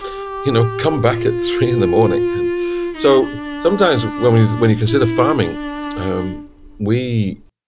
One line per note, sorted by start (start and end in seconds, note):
0.00 1.08 G4
1.08 2.94 F4
2.94 3.21 D#4
3.21 4.83 D4
4.87 5.39 E4
5.39 6.47 D4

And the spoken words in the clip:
you know come back at three in the morning and so sometimes when we when you consider farming um, we